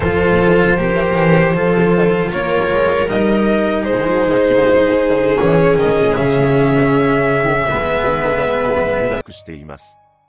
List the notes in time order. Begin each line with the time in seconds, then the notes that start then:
0.00 F3 F4 A4 C5
0.77 G4 A#4
1.14 E3
1.53 F3 F4 A4
2.30 A#3 A#4 C#5
2.71 G#3
3.07 G3 D#4 D#5
3.82 G#3 G#4 C5
5.37 E3 C#4 C#5
5.75 D#3 D#5
6.16 C#3 E5
7.69 G#3 B3 B4